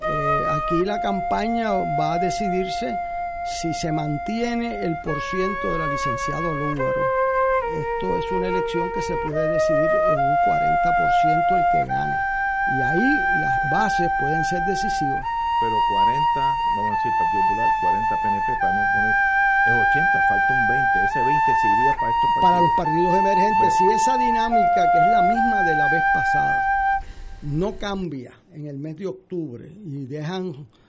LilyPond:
\new Staff \with { instrumentName = "flute" } { \time 4/4 \tempo 4 = 71 dis''4 f''2.~ | f''2 cis''2 | c''4 ais'2 dis''4 | f''2 g''2~ |
g''2 ais''2 | a''2 g''2~ | g''4 a''4 ais''4 a''4~ | a''4 f''4 g''2 | }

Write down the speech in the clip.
aquí la campaña va a decidirse si se mantiene el porciento de la licenciado Lúgaro, esto es una elección que se puede decidir en un 40% el que gane. Y ahí las bases pueden ser decisivas. Pero 40, vamos a decir, Partido Popular, 40 PNP, para no poner es 80, falta un 20. Ese 20 se iría para estos partidos. Para los partidos emergentes. Si esa dinámica, que es la misma de la vez pasada, no cambia en el mes de octubre y dejan